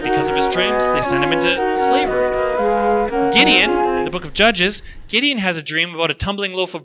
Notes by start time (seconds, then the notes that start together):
0.00 D#4 F#4 A#4 F#5
0.29 C#4
0.51 B3 D#5 G#5
1.02 C#4 F4 C#5
1.29 B4
1.54 D#4 F#4 A#4 F#5
1.79 C#4
2.06 B3 B4 D#5
2.33 A#3
2.56 G#3 G#4 F5
3.09 A#3 C#4 A#4 F#5
3.37 F#3 D#4
3.48 C4
3.60 C#4 F4 G#4 G#5
3.84 C4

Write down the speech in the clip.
Because of his dreams, they sent him into slavery. Gideon, in the book of Judges, Gideon has a dream about a tumbling loaf of